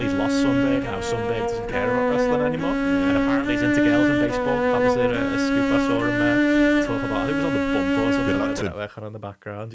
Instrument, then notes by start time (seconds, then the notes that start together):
cello
0.00 C#4
0.83 A#3
1.72 B3
2.59 C#4
3.44 D4
4.29 B3
5.14 C#4
6.00 D4
6.85 C#4